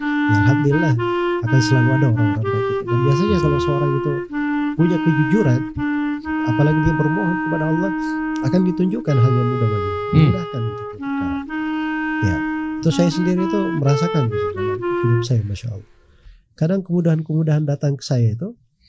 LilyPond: \new Staff \with { instrumentName = "clarinet" } { \time 4/4 \tempo 4 = 126 d'4. dis'8 f'4 dis'4~ | dis'8 d'8 g'4 f'2~ | f'4 d'4 dis'2 | d'4 dis'2.~ |
dis'2. gis'4~ | gis'2. cis'4 | dis'2. cis'8 dis'8 | e'4 a'4 gis'8 fis'8 f'4 | }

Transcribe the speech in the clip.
Ya alhamdulillah akan selalu ada orang-orang baik itu. Dan biasanya kalau seorang itu punya kejujuran, apalagi dia bermohon kepada Allah, akan ditunjukkan hal yang mudah baginya, Hmm. dimudahkan untuknya perkara. Ya, itu saya sendiri itu merasakan itu dalam hidup saya, masya Allah. Kadang kemudahan-kemudahan datang ke saya itu,